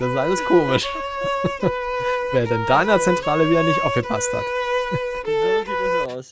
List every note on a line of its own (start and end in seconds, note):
0.00 0.81 B4
0.81 1.60 C#5
1.60 2.41 B4
2.45 2.83 A#4
2.83 3.22 B4
3.22 4.02 C#5
4.02 5.24 B4
5.24 5.65 A4
5.66 6.06 B4